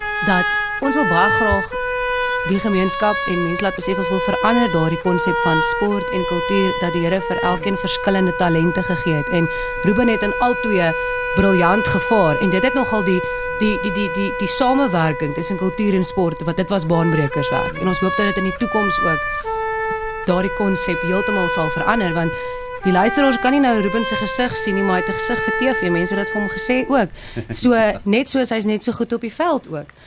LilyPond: \new Staff \with { instrumentName = "oboe" } { \time 4/4 \tempo 4 = 71 gis'4 a'4 b'4 cis''4~ | cis''8 b'4. ais'4 b'4~ | b'8 ais'8 b'2.~ | b'1~ |
b'1 | a'8 b'8 cis''4 d''4 a'4 | b'2. g'4 | c''4 a'2. | }